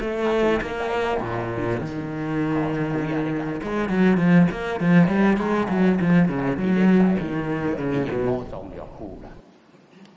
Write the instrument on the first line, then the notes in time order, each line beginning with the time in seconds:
cello
0.00 A3
0.61 A#3
1.20 A#2
1.80 D#3
3.62 G#3
3.89 F#3
4.17 F3
4.51 A#3
4.80 F3
5.07 G3
5.37 G#3
5.68 F#3
6.01 F3
6.28 C#3
6.56 F#3
7.19 D#3
7.77 C#3
8.11 B2